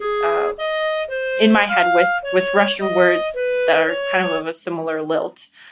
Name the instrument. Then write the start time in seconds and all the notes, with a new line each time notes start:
clarinet
0.00 G#4
0.57 D#5
1.08 C5
1.68 F5
2.22 C#5
2.79 D#5
3.34 B4
3.87 C#5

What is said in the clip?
uh, in my head, with with Russian words that are kind of of a similar lilt.